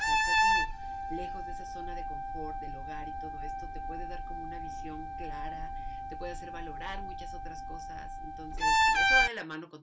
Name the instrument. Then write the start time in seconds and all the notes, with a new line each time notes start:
violin
0.00 A5
0.71 G5
8.60 A5
8.95 G5